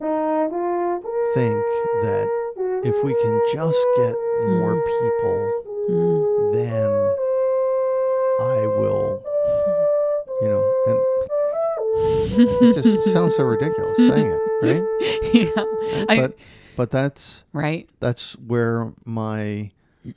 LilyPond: \new Staff \with { instrumentName = "horn" } { \time 4/4 \tempo 4 = 117 dis'4 f'4 ais'2~ | ais'4 fis'8 gis'8 ais'4 b'4 | ais'2. gis'4~ | gis'4 cis''4 c''2~ |
c''2 d''2 | c''2 d''8 e''8 a'4 | b'4 a'2.~ | a'1 | }